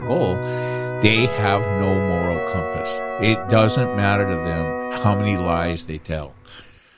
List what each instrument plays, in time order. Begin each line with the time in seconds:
0.00 tuba B2, trombone D#4, horn F#4, trumpet B4
1.14 tuba G#3, trombone G#4, horn B4, trumpet E5
2.29 tuba A#3, trombone F#4, horn C#5
3.46 tuba B3, horn B4, trumpet D#5